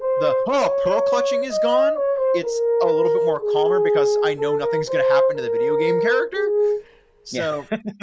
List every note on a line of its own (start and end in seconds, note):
0.00 0.49 C5
0.49 1.46 C#5
1.49 1.95 D#5
1.95 2.16 C#5
2.16 2.41 C5
2.43 3.39 A#4
3.39 4.35 G#4
4.37 4.61 A4
4.61 4.85 A#4
4.87 5.34 C5
5.34 6.31 A#4
6.32 6.81 G#4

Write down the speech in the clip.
the oh pearl clutching is gone it's a little bit more calmer because I know nothing's going to happen to the video game character. So